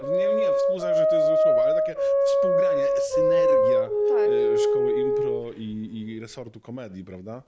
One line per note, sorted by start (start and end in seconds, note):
0.00 0.78 C#5
0.79 1.95 D#5
1.95 3.10 C#5
3.10 3.86 C5
3.86 5.42 G#4